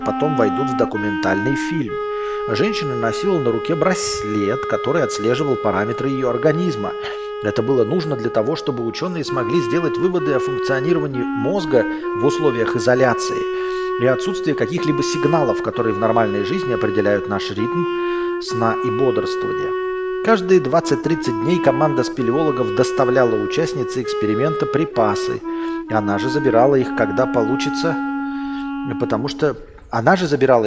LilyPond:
\new Staff \with { instrumentName = "clarinet" } { \time 4/4 \tempo 4 = 65 c'4 dis'4 gis'2~ | gis'1~ | gis'2 f'4 fis'4 | cis'8 dis'8 f'4 fis'2 |
f'4 fis'2 f'4 | fis'2~ fis'8 e'16 dis'16 e'4 | fis'2 gis'4 fis'8 e'8 | dis'4 cis'2. | }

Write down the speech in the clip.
потом войдут в документальный фильм. Женщина носила на руке браслет, который отслеживал параметры ее организма– это было нужно для того, чтобы ученые смогли сделать выводы о функционировании мозга в условиях изоляции и отсутствии каких-либо сигналов, которые в нормальной жизни определяют наш ритм сна и бодрствования. Каждые 20-30 дней команда спелеологов доставляла участнице эксперимента припасы, и она же забирала их, когда получится, потому что она же забирала